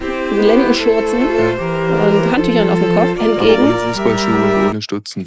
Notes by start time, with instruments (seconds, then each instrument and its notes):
0.00 cello C4, viola E4, violin G4 C5
0.36 cello B3
0.77 cello A3, violin A4
1.18 viola F4
1.56 cello E3, viola G4, violin A#4
2.36 cello F3, viola F4, violin A4
3.14 cello A#3, violin A#4 D5
3.94 cello G3, viola G4, violin E5